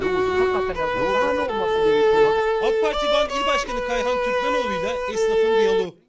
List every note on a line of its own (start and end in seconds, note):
0.00 0.74 F#4
0.74 1.47 B4
1.47 2.91 A4
2.91 3.28 D5
3.28 3.65 C#5
3.67 5.13 B4
5.13 5.85 A4